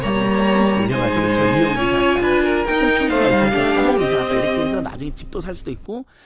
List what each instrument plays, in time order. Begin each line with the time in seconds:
0.00 cello G3, viola A#3, violin C#5 A#5
0.89 cello G#3, viola D#4, violin C5 G#5
1.75 cello C#4, viola F4, violin C#5
2.20 cello D4, violin B4
2.43 violin A#4
2.65 viola D#4, cello D#4, violin G5
3.08 cello A3, violin C5 F5
3.31 cello G3
3.49 cello A3, viola D4, violin G4
3.75 cello B3
3.96 viola C4, cello C4, violin D#5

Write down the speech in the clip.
나중에 조금씩 올려가지고 뭐 그렇죠. 뭐 2억으로 이사 갔다가 조금 평수 넓혀서 3억으로 이사 갔다 이렇게 해서 나중에 집도 살 수도 있고